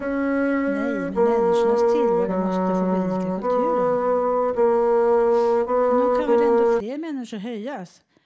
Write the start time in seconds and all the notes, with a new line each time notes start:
0.00 C#4
1.14 A#3
2.27 F#3
3.41 B3
4.55 A#3
5.66 B3
6.26 A#3